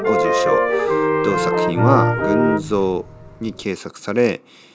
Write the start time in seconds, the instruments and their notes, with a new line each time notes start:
0.00 tuba A3, trombone F4, horn C5, trumpet F5
0.24 trumpet D#5
0.44 tuba A#3, trumpet D5
0.69 trombone G4, horn A#4
0.78 trombone G#4
0.86 tuba D#3, trombone G4, trumpet C5
1.30 tuba F3, trombone F4, horn A4
1.53 trombone D#4
1.74 tuba A#2, trombone D4, horn F4, trumpet A#4
2.18 tuba D#3, trombone D#4, horn G4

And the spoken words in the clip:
を受賞同作品は群像に掲載され